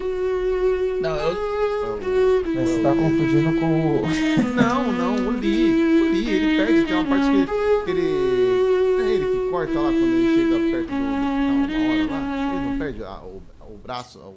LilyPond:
\new Staff \with { instrumentName = "viola" } { \time 4/4 \tempo 4 = 149 fis'2. gis'4~ | gis'4 fis'4 e'2~ | e'2 dis'4 b4~ | b4. e'2 dis'8~ |
dis'8 e'8 dis'8 cis'4 gis'4 fis'8~ | fis'1 | e'2. cis'4~ | cis'4 dis'4 cis'2 | }